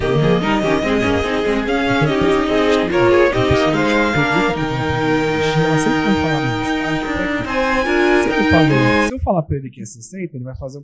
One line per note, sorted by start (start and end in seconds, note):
0.00 0.16 D#3
0.00 0.41 A#3
0.00 0.19 G4
0.00 1.66 D#5
0.21 0.41 F3
0.21 0.42 G#4
0.41 0.63 G3
0.41 0.62 D#4
0.41 0.61 A#4
0.61 0.82 D#3
0.61 0.82 C#4
0.61 0.82 G4
0.82 1.03 G#3
0.82 1.00 C4
0.82 2.07 G#4
1.00 1.23 A#3
1.00 1.21 C#4
1.23 1.44 C4
1.23 1.44 D#4
1.44 1.66 G#3
1.44 1.64 C4
1.66 2.47 C#4
1.66 2.07 C#4
1.66 2.05 F5
2.05 2.89 D#4
2.05 2.48 G4
2.05 2.88 D#5
2.47 2.89 C4
2.47 2.90 G#4
2.89 3.32 A#3
2.89 3.29 F4
2.89 3.10 A#4
2.89 3.32 C#5
3.10 3.31 G#4
3.29 3.52 C4
3.29 4.12 D#4
3.29 3.73 G4
3.29 3.73 D#5
3.52 3.72 A#3
3.72 4.13 G#3
3.72 4.15 C5
3.72 4.56 F5
4.15 4.55 A#3
4.15 4.52 D4
4.15 7.45 A#4
4.52 6.62 D#3
4.52 7.83 D#4
4.52 7.46 G5
6.62 7.04 D#4
7.06 7.44 D4
7.44 7.86 C4
7.44 7.84 C5
7.44 8.29 G#5
7.84 8.27 D4
7.84 8.26 F4
7.84 8.67 A#4
8.28 8.69 D#4
8.28 9.10 D#4
8.28 8.69 G5
8.68 9.10 G#3
8.68 9.09 C5
8.68 9.10 G#5